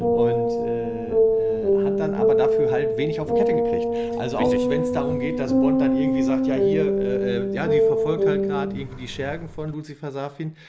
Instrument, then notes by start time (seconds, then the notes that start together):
tuba
0.00 A#3
1.10 A3
1.62 G3
2.17 A3
3.28 A#3
4.38 B3
5.47 C4
6.55 G3
7.64 A3
8.17 G3